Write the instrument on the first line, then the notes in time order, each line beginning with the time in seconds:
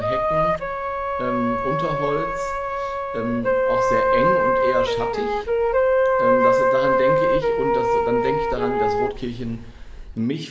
flute
0.00 D#5
0.59 C#5
3.44 C5
4.86 A#4
5.13 G#4
5.46 A#4
5.73 C5
7.41 A#4
8.56 G#4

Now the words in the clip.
Hecken, ähm, Unterholz, ähm, auch sehr eng und eher schattig. Ähm, das, daran denke ich und das, dann denke ich daran, wie das Rotkehlchen mich